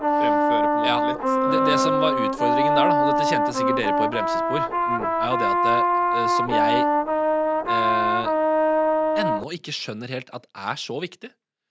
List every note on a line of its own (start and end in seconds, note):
0.00 1.18 D4
1.21 2.37 C4
2.37 3.52 D4
3.52 3.82 C4
3.83 4.11 D4
4.11 4.70 E4
4.70 5.00 F4
5.02 5.30 E4
5.30 6.48 F4
6.50 7.06 D4
7.06 7.64 D#4
7.65 8.24 F4
8.24 9.41 D#4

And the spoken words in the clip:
fremføre, på en måte, Ja. litt. Det, det som var utfordringen der, da, og dette kjente sikkert dere på i bremsespor, mm. er jo det at det, eh, som jeg eh, ennå ikke skjønner helt at er så viktig,